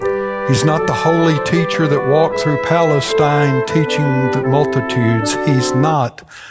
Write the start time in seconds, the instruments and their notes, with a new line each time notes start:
0.00 tuba G3, trombone G4, horn B4, trumpet D5
0.74 tuba F#3, trombone A4, horn A4
1.16 horn B4
1.34 horn C5
1.50 tuba G3, trombone G4, horn B4
1.94 trombone F#4
2.30 tuba G#3, trombone E4, trumpet E5
3.07 tuba A3, horn A4, trumpet C5
3.69 trumpet B4
3.84 tuba B3, trombone D4
4.04 horn G4
4.40 tuba C4, trombone E4, trumpet A4
4.84 horn F#4
5.01 horn E4
5.19 tuba D4, trombone D4, horn F#4
5.56 trombone C4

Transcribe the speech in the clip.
He's not the holy teacher that walked through Palestine teaching the multitudes. He's not